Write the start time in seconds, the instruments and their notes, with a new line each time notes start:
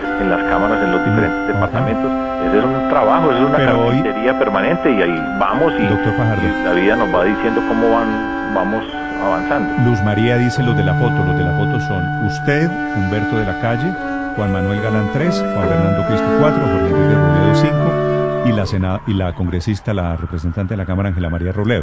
0.00 double bass B3, clarinet D4 F5, viola G4
1.68 clarinet C4 E5, double bass C4
5.05 clarinet F5
5.47 double bass B3, clarinet D4 G5
6.31 double bass C4, clarinet D#4, viola C5
6.77 viola A#4
7.18 double bass C#4, clarinet E4, viola A4
8.86 double bass D4, clarinet D4 F#5
10.58 double bass D3
12.68 double bass D4
13.95 double bass C#4
14.34 double bass B3, viola B4
14.77 double bass A3
15.21 double bass G3, clarinet E5
15.66 double bass E3
16.05 double bass A3, clarinet C#4, viola A4
16.50 viola G4
16.89 double bass D3, clarinet D4 D5
17.30 viola E4
17.76 clarinet A3, viola F#4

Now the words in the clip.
en las cámaras, en los mm, diferentes departamentos. Ese es un trabajo, esa es una carpintería permanente y ahí vamos y, la vida nos va diciendo cómo van, vamos avanzando. Luz María dice los de la foto, los de la foto son usted, Humberto de la Calle, Juan Manuel Galán 3, Juan Fernando Cristo 4, Jorge Enrique Robledo 5 y la y la congresista, la representante de la Cámara, Ángela María Robledo.